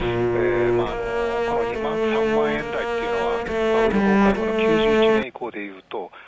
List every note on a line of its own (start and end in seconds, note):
0.00 0.87 A#2
0.87 1.74 A#3
1.74 2.59 A3
2.59 3.46 A#3
3.47 3.91 A3
3.91 4.35 G3
4.35 5.22 A3